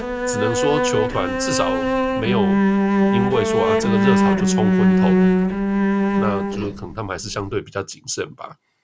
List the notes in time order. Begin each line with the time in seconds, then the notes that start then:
0.00 B3
1.14 C4
2.24 G3
3.31 A3
3.82 G3
4.40 F#3
5.50 G3